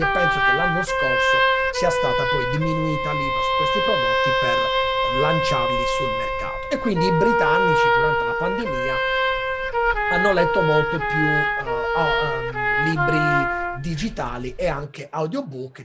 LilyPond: \new Staff \with { instrumentName = "oboe" } { \time 4/4 \tempo 4 = 139 g'2 c''2 | b'2 c''2~ | c''1~ | c''1 |
ais'1 | c''2~ c''8 ais'8 gis'4 | ais'4. gis'4. ais'4~ | ais'4 gis'4 f'2 | }